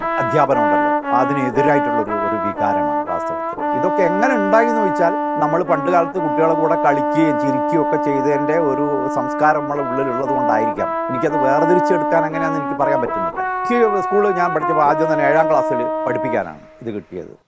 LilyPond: \new Staff \with { instrumentName = "trombone" } { \time 4/4 \tempo 4 = 117 e'4 d'4 cis'4 d'4 | e'4 d'4 e'4 d'4~ | d'2. cis'4 | d'1~ |
d'2. e'4 | d'4 e'4 d'2 | cis'4 dis'8 e'8 fis'2~ | fis'8 f'8 dis'2. | }